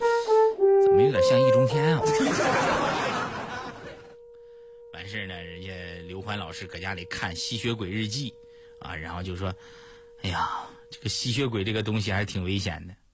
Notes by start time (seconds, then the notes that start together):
0.01 A#4
0.27 A4
0.58 G4
1.13 C5
1.70 A#4
1.99 A4
2.27 A#4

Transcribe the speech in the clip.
怎么有点像易中天啊？完事呢，人家刘欢老师搁家里看《吸血鬼日记》啊，然后就说：“哎呀，这个吸血鬼这个东西还是挺危险的